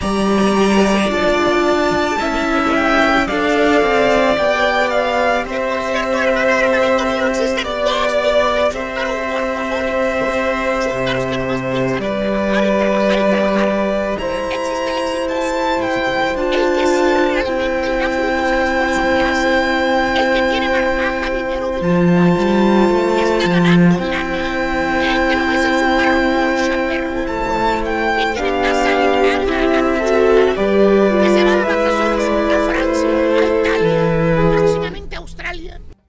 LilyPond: <<
  \new Staff \with { instrumentName = "violin" } { \time 4/4 \tempo 4 = 55 ais''4 a''4. g''8 f''4 | g''8 f''8 e''2 d''4 | e''2. d''4~ | d''4 ais''4 a''8 g''8 a''4 |
g''1 | a''2 g''2~ | g''4 a''8 g''8 f''4 e''4 | d''4 e''8 d''8 c''4 b'4 | }
  \new Staff \with { instrumentName = "violin" } { \time 4/4 d''2 e''4 d''4~ | d''4 c''2 d''4 | c''2. b'4~ | b'4 c''2.~ |
c''1~ | c''1~ | c''2 g'4. a'8 | b'2~ b'8 a'4 gis'8 | }
  \new Staff \with { instrumentName = "viola" } { \time 4/4 g'4 f'4 e'4 a'4 | g'1~ | g'1~ | g'2. f'4 |
e'1 | f'2 e'2~ | e'2 d'4 e'8 fis'8 | g'8 f'8 e'2. | }
  \new Staff \with { instrumentName = "cello" } { \time 4/4 g4 d'4 cis'4 d'8 c'8 | b4 c'2 b4 | c'2 c4 g4~ | g4 e'2 d'4 |
c'1 | f8 g8 a8 f8 c'2~ | c'4 a4 b4 c'4 | g4 gis4 a4 e4 | }
>>